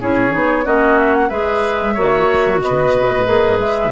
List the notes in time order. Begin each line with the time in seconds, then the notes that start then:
0.00 C#4 E4 G#4 C#5
0.30 B3 D#4
0.64 A#3 C#4 F#4 D#5
0.98 E5
1.14 F#5
1.28 G#3 G#4 B4 E5
1.93 A#3 F#4 C#5
2.61 B3 B4 D#5
3.25 A#3 G#4
3.58 G#3 E5